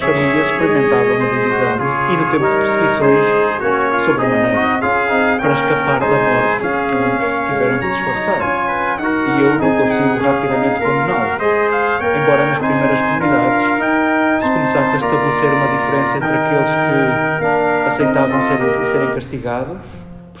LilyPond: <<
  \new Staff \with { instrumentName = "trumpet" } { \time 4/4 \tempo 4 = 100 e''4 dis''2 cis''4~ | cis''4 c''4 cis''4 dis''4 | f''4 g''4 gis''4 f''4~ | f''4 ais''4 gis''4 fis''4 |
gis''8 fis''8 f''2 dis''8 f''8 | g''4 gis''4 f''4 g''4 | a''4 ais''2 g''4~ | g''4 f''4 dis''2 | }
  \new Staff \with { instrumentName = "trumpet" } { \time 4/4 cis''2 c''4 gis'4 | ais'4 gis'4 fis'8 f'8 dis'4 | gis'4 ais'4 c''4 gis'4 | cis''2~ cis''8 b'8 ais'4 |
gis'2 ais'4 c''4 | cis''4 c''4 ais'2 | c''4 d''2 ais'4~ | ais'2~ ais'8 a'8 ais'4 | }
  \new Staff \with { instrumentName = "trombone" } { \time 4/4 gis'2~ gis'8 fis'8 f'4 | dis'2 cis'4 gis'8 fis'8 | f'8 dis'8 cis'4 dis'4 cis'4~ | cis'4. dis'8 f'4 fis'4 |
dis'4 cis'8 dis'8 f'8 fis'8 gis'4 | ais'4 dis'4 f'4 dis'4~ | dis'4 f'2 dis'4~ | dis'4 d'4 dis'8 f'8 g'4 | }
  \new Staff \with { instrumentName = "tuba" } { \time 4/4 cis'4 gis2 cis4 | g4 gis4 ais4 c'4 | cis'8 c'8 ais4 gis4 cis'8 c'8 | ais8 gis8 fis4 cis'4 dis'4 |
c'4 cis'4 ais4 gis4 | ais4 c'4 d'4 dis'4 | c'4 ais2 dis4~ | dis4 ais4 c'4 ais4 | }
>>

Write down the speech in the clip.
famílias experimentavam a divisão e no tempo de perseguições, sobremaneira. Para escapar da morte, muitos tiveram que disfarçar. E eu não consigo rapidamente condená-los. Embora nas primeiras comunidades se começasse a estabelecer uma diferença entre aqueles que aceitavam serem, serem castigados por